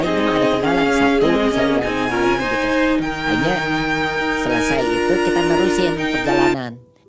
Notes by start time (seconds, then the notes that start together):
0.00 C4 D#4 G#4 D#5
0.62 C#4 F5
1.20 G#3 C4 D#5
1.51 A#3 C#4
1.82 C4 D#4 G#5
2.10 C#4 F4 A#4
2.39 D#4 C5
2.99 D#3 A#4 G5
4.18 D#4
4.50 G#5
4.78 D4 F4 A#5
5.96 D#4 G5
6.25 F4 A5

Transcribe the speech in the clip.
ini mah ada kendala. Satu saya udah mengalami gitu. Akhirnya selesai itu kita nerusin perjalanan.